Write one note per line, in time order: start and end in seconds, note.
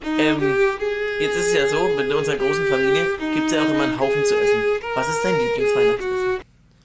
0.03 0.39 D#4
0.39 0.79 G4
0.79 2.38 G#4
2.38 3.18 G4
3.19 3.99 D#4
4.00 4.80 G#4
4.81 5.59 A#4
5.59 5.99 G#4
5.99 6.39 F#4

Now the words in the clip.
ähm, jetzt ist es ja so, mit unserer großen Familie gibt es ja auch immer einen Haufen zu essen. Was ist dein Lieblingsweihnachtsessen?